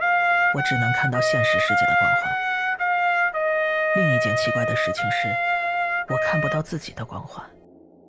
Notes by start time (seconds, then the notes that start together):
0.00 F5
0.56 F#5
1.13 D#5
1.67 F5
2.22 F#5
2.78 F5
3.33 D#5
4.96 F5
6.08 D#5